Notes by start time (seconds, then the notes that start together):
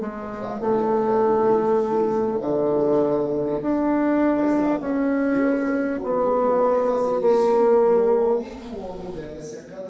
0.00 G#3
0.60 A3
2.39 D3
3.61 D4
4.80 C#4
6.03 B3
7.21 A#3